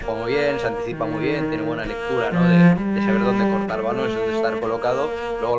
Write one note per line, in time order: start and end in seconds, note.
0.01 0.91 A#3
0.91 1.84 D#3
1.86 2.31 A#3
2.31 2.77 F3
2.77 3.69 G3
3.70 4.62 A3
4.62 5.54 A#3